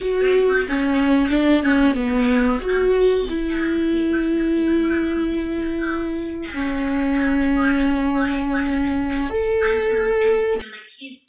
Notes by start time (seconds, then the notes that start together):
0.00 F#4
0.68 C#4
1.30 D4
1.62 C#4
1.94 B3
2.61 F#4
3.28 E4
6.53 C#4
9.30 A4